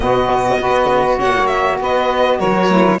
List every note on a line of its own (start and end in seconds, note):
0.00 0.57 B2
0.00 0.59 B3
0.00 0.60 F#4
0.00 1.19 D#5
0.59 1.19 B3
0.59 2.69 F#4
0.59 1.17 B4
1.17 1.79 A#3
1.17 1.77 C#5
1.17 1.46 F#5
1.46 1.76 E5
1.79 2.39 B3
1.79 2.38 B4
1.79 2.39 D#5
2.38 2.98 F#3
2.38 2.98 A#4
2.38 2.98 C#5
2.69 2.98 E4